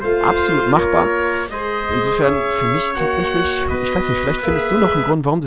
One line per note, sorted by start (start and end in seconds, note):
0.00 0.75 A3
0.00 1.49 F4
0.00 0.73 C5
0.00 0.76 F5
0.74 1.49 A#3
0.74 1.47 A#4
0.74 1.49 C#5
1.49 2.22 G#3
1.49 2.94 G#4
1.49 2.23 C5
1.49 2.21 D#5
2.21 2.97 C#4
2.21 3.69 C#5
2.21 2.94 E5
2.94 3.70 A#3
2.94 4.41 F#4
2.94 3.67 F#5
3.67 4.43 B3
3.67 5.14 B4
3.67 4.41 D#5
4.42 4.79 A#3
4.42 5.14 G#4
4.42 5.14 E5
4.81 5.14 G#3